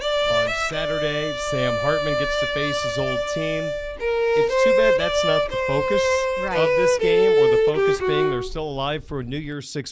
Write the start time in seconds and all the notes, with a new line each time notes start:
0.00 D5
0.47 E5
0.72 D5
3.99 A#4
4.49 C5
4.98 D5
5.50 C5
6.50 B4
6.99 A4
7.74 G4
8.00 F#4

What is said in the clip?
on Saturday. Sam Hartman gets to face his old team. It's too bad that's not the focus Right. of this game, or the focus being they're still alive for a New Year's Six